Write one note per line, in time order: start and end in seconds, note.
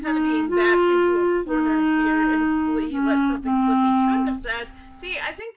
0.00 0.48 D#4
0.48 1.45 F4
1.45 2.89 D#4
2.89 3.37 C#4
3.43 4.39 C4